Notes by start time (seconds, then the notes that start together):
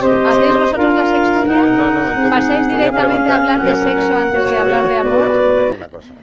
0.00 C4 G4 C5 D#5
0.74 D4 F4 A#4 F5
1.45 D#4 F#5
2.15 C4 G#4
2.90 C#4 F5
3.57 F#3 A#4 F#5
4.29 A#3 F#4 C#5
5.01 B3 B4 D5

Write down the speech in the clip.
entonces- ¿Hacéis vosotros la sextulia? No, no, entonces ¿Pasáis a directamente a hablar de sexo antes que a- hablar de Te voy amor? a proponer una cosa.